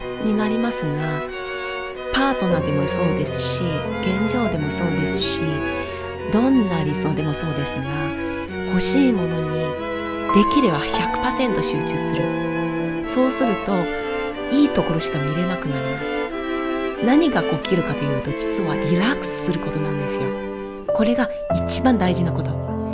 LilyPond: <<
  \new Staff \with { instrumentName = "violin" } { \time 4/4 \tempo 4 = 92 dis''4. e''8 fis''4 dis''4 | cis''4 dis''4 f''4 fis''4 | gis''4 ais''2 gis''4~ | gis''4 fis''4 dis''4 e''4 |
fis''2 gis''2 | e''4 f''4 d''4 e''4 | f''4 e''4 d''4 e''8 d''8 | c''2 b'2 | }
  \new Staff \with { instrumentName = "violin" } { \time 4/4 b'2 cis''4 b'4 | ais'4 b'2 ais'4 | cis''4. b'8 cis''8 ais'8 dis''4 | cis''8 b'8 ais'4 b'2 |
cis''4 b'2. | cis''4 a'4 g'2 | c''8 a'8 g'4. a'8 b'4 | a'2 g'2 | }
  \new Staff \with { instrumentName = "viola" } { \time 4/4 fis'1~ | fis'2 gis'4 cis'4 | e'4 fis'2~ fis'8 e'16 dis'16 | e'4 fis'2 e'4~ |
e'4 dis'4 e'2~ | e'4 d'2 c'4~ | c'8 d'8 e'4 d'8 c'8 b4 | e'4 d'2. | }
  \new Staff \with { instrumentName = "cello" } { \time 4/4 b,4 b4 ais4 b4 | fis4 b8 ais8 gis4 fis4 | cis'8 b8 ais8 gis8 fis4 b4 | cis'4 fis4 b4 gis4 |
a4 b4 e2 | a4 d'8 c'8 b4 c'4 | a8 b8 c'4 b8 a8 gis4 | a8 g8 fis8 d8 g2 | }
>>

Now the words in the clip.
になりますがパートナーでもそうですし現状でもそうですしどんな理想でもそうですが欲しいものに できれば100%集中する。そうするといいところしか見れなくなります。何が起きるかというと実はリラックスすることなんですよ。これが一番大事なこと。